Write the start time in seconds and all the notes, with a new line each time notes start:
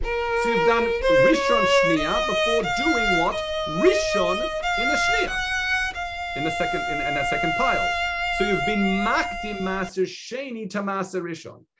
0.03 A#4
1.01 C5
1.32 C#5
1.96 D#5
2.63 F5
3.31 D#5
4.62 F5
5.27 F#5
5.94 F5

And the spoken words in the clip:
So you've done Rishon Shnia before doing what? Rishon in the Shnia, in the second in, in that second pile. So you've been Makdi Maser Sheni to Maser Rishon.